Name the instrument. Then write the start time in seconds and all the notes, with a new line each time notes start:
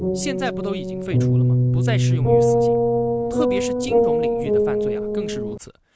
tuba
0.00 F#3
1.12 B2
2.24 A#3
3.32 B3
3.89 A#3
4.44 G#3